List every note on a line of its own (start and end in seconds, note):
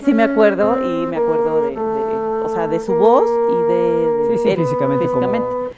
0.00 0.57 C#4
0.58 1.14 C4
1.14 1.71 A#3
1.74 2.86 A3
2.86 4.55 A#3
4.55 5.69 B3